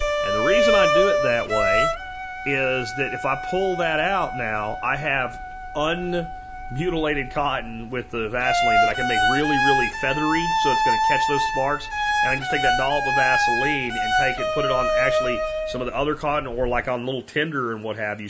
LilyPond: \new Staff \with { instrumentName = "violin" } { \time 4/4 \tempo 4 = 121 d''2. e''4 | fis''1~ | fis''1~ | fis''1~ |
fis''4 f''4 fis''4 gis''4 | a''1 | gis''4 fis''4 gis''2 | fis''4 dis''2. | }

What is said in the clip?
And the reason I do it that way is that if I pull that out now, I have un mutilated cotton with the Vaseline that I can make really, really feathery so it's going to catch those sparks. And I can just take that dollop of Vaseline and take it, put it on actually some of the other cotton or like on little tinder and what have you.